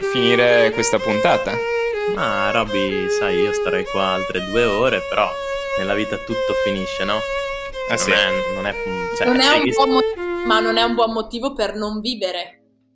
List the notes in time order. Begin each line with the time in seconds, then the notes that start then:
0.00 G4
0.48 G#4
0.71 A#4
0.98 C5
1.47 A#4
1.93 G#4
2.17 C#5
2.67 C5
2.89 G#4
3.85 C#5
4.35 D#5
4.86 C#5
6.29 C5
6.75 C#5
7.72 C5
8.70 A#4
9.69 A4
10.16 F4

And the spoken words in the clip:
finire questa puntata. Ma Robby, sai, io starei qua altre due ore, però nella vita tutto finisce, no? Cioè, eh non, sì. è, non, è, cioè, non è un buon motivo, ma non è un buon motivo per non vivere.